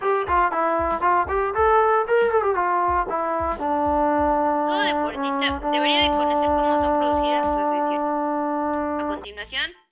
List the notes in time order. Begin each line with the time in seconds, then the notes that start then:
0.01 G4
0.27 F4
0.51 E4
1.01 F4
1.28 G4
1.54 A4
2.07 A#4
2.31 A4
2.42 G4
2.55 F4
3.09 E4
3.59 D4
5.13 C#4
5.61 D4